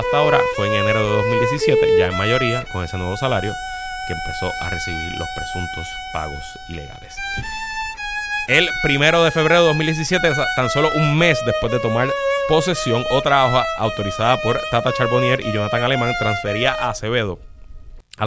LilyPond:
\new Staff \with { instrumentName = "violin" } { \time 4/4 \tempo 4 = 113 b'4 cis''4 b'4 a'4 | e''4 fis''2.~ | fis''1~ | fis''4. g''8 a''4 gis''4 |
fis''4 gis''2 fis''4 | e''4 dis''4 cis''2 | dis''4 e''4 dis''2 | cis''4 dis''4 f''4 dis''4 | }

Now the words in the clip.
hasta ahora, fue en enero de 2017, ya en mayoría, con ese nuevo salario, que empezó a recibir los presuntos pagos ilegales. El primero de febrero de 2017, tan solo un mes después de tomar posesión, otra hoja autorizada por Tata Charbonnier y Jonathan Alemán transfería a Acevedo a